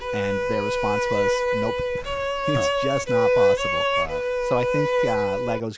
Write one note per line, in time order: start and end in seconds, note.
0.00 2.03 B4
2.04 3.06 C#5
3.06 3.57 B4
3.57 4.08 C#5
4.08 5.60 B4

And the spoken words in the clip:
and their response was, "Nope, it's just not possible." Wow. So I think uh, Lego's